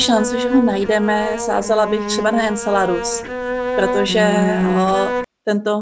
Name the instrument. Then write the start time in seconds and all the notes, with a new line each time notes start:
cello
0.00 B3
0.84 A#3
1.63 G#3
2.44 A#3
3.27 B3
4.08 F#3
4.89 B3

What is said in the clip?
šance, že ho najdeme, sázela bych třeba na Enceladus, protože tento